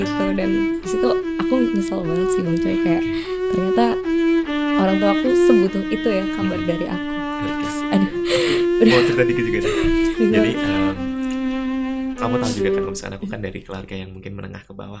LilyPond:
\new Staff \with { instrumentName = "viola" } { \time 4/4 \tempo 4 = 148 d'4 e'4 fis'4 e'4~ | e'4 fis'4 e'2 | fis'2 e'4 d'4 | dis'4 f'4 dis'2~ |
dis'4 d'2. | f'1 | e'4 f'8 e'8 d'4 c'4~ | c'2 b4 g4 | }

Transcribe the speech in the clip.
gitu. Dan di situ aku nyesel banget sih bang coy kayak ternyata orang tua aku sebutuh itu ya kabar Mm. dari aku Oke. aduh Mau cerita dikit juga deh. Jadi em, kamu tahu juga kan kalau misalkan aku kan dari keluarga yang mungkin menengah ke bawah